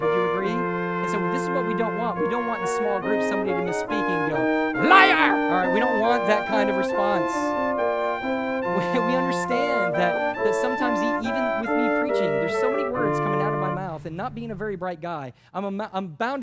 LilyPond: <<
  \new Staff \with { instrumentName = "trumpet" } { \time 4/4 \tempo 4 = 139 d''4 c''2.~ | c''4 cis''2 dis''4 | f''8 fis''8 gis''4 g''4 f''4 | g''4 a''4 g''2 |
a''2 g''2 | a''2 f''4 g''4 | a''2 g''4 f''4 | e''2 d''2 | }
  \new Staff \with { instrumentName = "horn" } { \time 4/4 ais'4 a'2.~ | a'4 ais'2 gis'4~ | gis'4 ais'2 a'4 | ais'4 c''4 d''4 c''4~ |
c''4 d''2 c''4~ | c''2 d''2 | cis''4 d''4 e''4 d''4~ | d''4 cis''4 a'2 | }
  \new Staff \with { instrumentName = "trombone" } { \time 4/4 f'1~ | f'2 fis'4 dis'4 | cis'8 dis'8 f'4 dis'4 c'4 | d'4 dis'4 f'4 e'4 |
f'2. e'4 | f'2. e'8 d'8 | e'4 f'4 e'4 a'4 | ais'4 a'8 g'8 f'2 | }
  \new Staff \with { instrumentName = "tuba" } { \time 4/4 ais4 f2.~ | f4 ais2 c'4 | cis'4 d'4 dis'2 | d'4 c'4 ais4 c'4 |
f'8 e'8 d'8 c'8 ais4 c'4 | f2 ais2 | a4 d'4 cis'4 d'4 | g4 a4 d2 | }
>>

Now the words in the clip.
Would you agree? And so this is what we don't want. We don't want in small groups somebody to misspeak and go, liar! All right, we don't want that kind of response. We, we understand that, that sometimes, even with me preaching, there's so many words coming out of my mouth, and not being a very bright guy, I'm, a, I'm bound